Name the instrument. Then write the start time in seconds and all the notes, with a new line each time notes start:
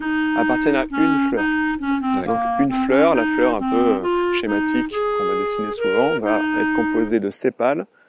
clarinet
0.00 D#4
0.89 C#4
1.34 D#4
1.78 C#4
2.00 C4
2.24 A#3
2.68 C4
2.88 C#4
3.11 D#4
3.56 C4
4.00 F4
4.44 D#4
4.90 G#4
5.77 A#4
6.22 D#4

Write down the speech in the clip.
appartiennent à une fleur. Ah, Donc une fleur, la fleur un peu euh, schématique qu'on va dessiner souvent, va être composée de sépales.